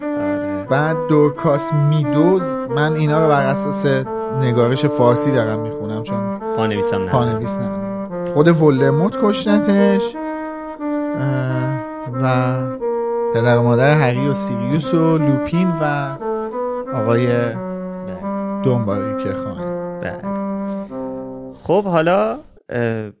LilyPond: \new Staff \with { instrumentName = "bassoon" } { \time 4/4 \tempo 4 = 89 d'4 b4 e'4 d'8 c'8 | ais8 a8 g4 a4 d4~ | d4 g8 a8 ais8 a8 g4 | f4 ais8 c'8 d'8 ais8 dis'4 |
d'4 dis'4 c'4 ais4~ | ais4 g4 c'8 d'8 e'4 | a8 b8 c'4 fis4 g4 | c'4 f4 g4 c4 | }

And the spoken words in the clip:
آره. بعد دورکاس میدوز من اینا رو بر اساس نگارش فارسی دارم می‌خونم چون پانویسم نداره. پانویس نداره. خود ولدمورت کشتتش و پدر و مادر هری و سیریوس و لوپین و آقای بله. دنباری که خواهن بله. خب حالا